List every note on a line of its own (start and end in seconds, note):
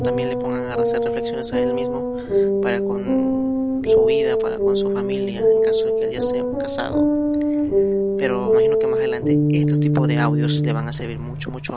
0.00 0.73 B3
0.73 1.50 A#3
1.51 2.28 B3
2.29 3.06 G3
3.06 3.83 C4
3.85 4.57 A3
4.57 5.34 G3
5.38 6.15 A3
6.17 6.52 B3
6.52 6.91 C#4
6.91 7.68 D4
7.70 8.44 G3
8.44 9.21 A3
9.22 10.76 D3